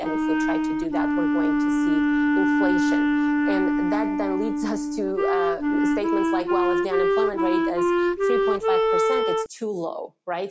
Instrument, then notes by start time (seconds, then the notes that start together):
clarinet
0.00 D#4
0.89 D4
5.14 G4
5.58 D4
6.00 E4
6.44 F4
6.88 G4
7.33 E4
7.73 F4
8.16 G4
8.60 A4